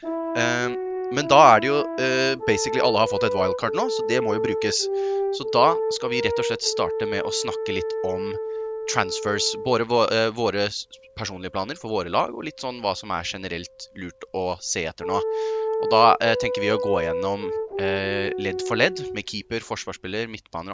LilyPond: \new Staff \with { instrumentName = "horn" } { \time 4/4 \tempo 4 = 100 e'4 fis'4 e'2 | a'4 b'4 a'2 | g'4 a'4 ais'4 a'4~ | a'1~ |
a'8 c''2.~ c''8~ | c''1~ | c''4 a'2 b'4~ | b'4 a'8 g'8 fis'2 | }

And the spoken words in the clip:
Eh, men da er det jo eh, basically alle har fått et wildcard nå, så det må jo brukes. Så da skal vi rett og slett starte med å snakke litt om transfers. Både eh, våre personlige planer for våre lag, og litt sånn hva som er generelt lurt å se etter nå. Og da eh, tenker vi å gå gjennom ledd for ledd med keeper, forsvarsspiller, midtbaner